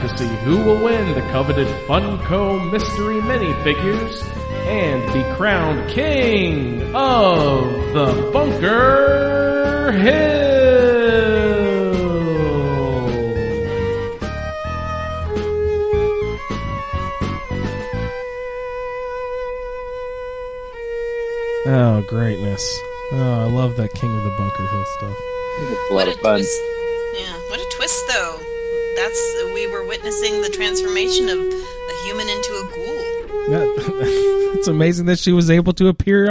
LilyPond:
\new Staff \with { instrumentName = "viola" } { \time 4/4 \tempo 4 = 55 c''2 cis''2 | c''4 gis'2.~ | gis'2 ais'4 b'4 | ais'4 dis''4 gis'4 cis''4 |
b'2. ais'4 | b'2 cis''4 b'4 | ais'4 b'4 ais'4. gis'8 | fis'4 b'4 ais'8 gis'8 g'4 | }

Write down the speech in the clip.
to see who will win the coveted Funko Mystery Minifigures and be crowned King of the Bunker Hill. Oh, greatness. Oh, I love that King of the Bunker Hill stuff. It's a lot what of a fun. twist! Yeah, what a twist, though. That's we were witnessing the transformation of a human into a ghoul. That, it's amazing that she was able to appear